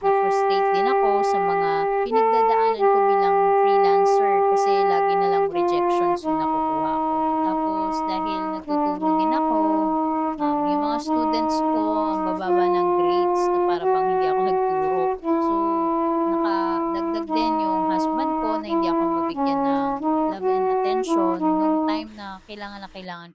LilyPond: \new Staff \with { instrumentName = "saxophone" } { \time 4/4 \tempo 4 = 87 g'2. a'4 | g'1 | f'4 dis'2.~ | dis'8 d'8 dis'2 d'4 |
dis'2 f'2 | fis'2 e'2~ | e'4 dis'2 e'4 | cis'4 dis'8 fis'4 e'8 dis'4 | }